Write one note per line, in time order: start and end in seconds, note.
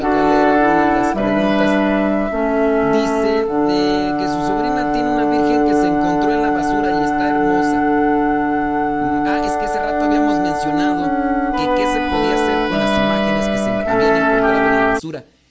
0.00 1.13 D4
0.00 0.58 F#4
0.00 1.16 A4
0.00 1.14 F#5
0.59 1.16 E4
1.13 2.29 G3
1.13 2.30 D4
1.13 2.31 B4
1.13 3.45 E5
2.30 3.47 A3
2.30 3.45 C#4
2.30 11.52 A4
3.47 9.23 D3
3.47 13.87 D4
3.47 12.70 F#5
9.23 10.96 D4
10.99 11.52 C#4
11.52 12.10 B3
11.52 13.83 B4
12.11 12.68 A3
12.70 13.84 G3
12.70 15.00 E5
13.84 15.00 A3
13.84 15.00 C#4
13.84 14.42 A4
14.42 14.99 G4